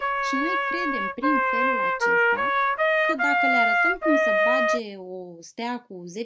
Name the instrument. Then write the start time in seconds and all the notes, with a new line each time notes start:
trumpet
0.00 C#5
1.22 C5
2.00 A#4
2.36 C#5
2.77 D#5
3.18 F5
4.01 D#5